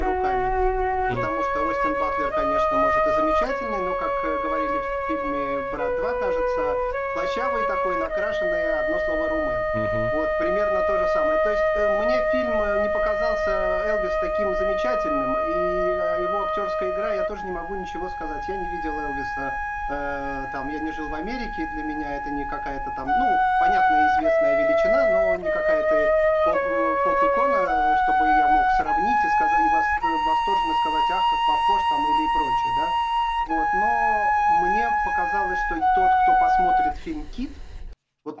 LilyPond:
\new Staff \with { instrumentName = "flute" } { \time 4/4 \tempo 4 = 52 fis'4 cis''4 dis''4 cis''4~ | cis''4 b'4 cis''4 dis''4~ | dis''1~ | dis''2. gis''4~ |
gis''1 | fis''4 e''4 dis''4 cis''4 | fis''4 gis''4 ais''2~ | ais''4 gis''2 fis''4 | }